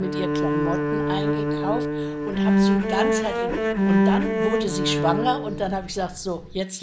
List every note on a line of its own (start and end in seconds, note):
0.00 2.33 D3
2.34 2.81 G3
2.81 3.25 A3
3.25 3.48 A#3
3.55 3.75 A3
3.75 4.21 G3
4.23 4.66 A3
4.66 5.59 D3